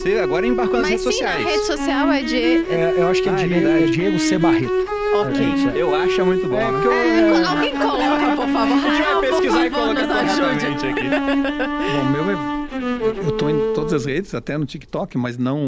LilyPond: \new Staff \with { instrumentName = "viola" } { \time 4/4 \tempo 4 = 136 fis'2. gis'4 | cis'4 dis'8 e'8 fis'2 | e'4 dis'4 e'8 fis'8 gis'4 | cis'4 fis'2 g'4 |
e'4 d'8 cis'8 d'4 cis'4 | d'8 g'8 fis'8 e'8 d'2~ | d'4 cis'4 d'2~ | d'8. c'16 b8 a16 g16 a2 | }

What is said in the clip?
Você agora embarcou nas Mas redes sim, na sociais. rede social é de. É, eu acho que é, Ah, é Diego, verdade. é Diego C. Barreto. Ok. É isso, é. Eu acho muito bom, É, né? eu- É, é- alguém coloca, por favor. A gente vai pesquisar e favor, colocar nos ajude. corretamente aqui. Bom, o meu é. Eu tô em todas as redes, até no TikTok, mas não.